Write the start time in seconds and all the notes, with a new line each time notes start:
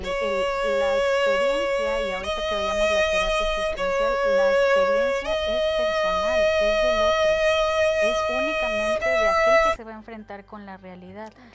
0.04 C#5
2.23 D#5
3.77 C#5
5.24 D#5
9.01 E5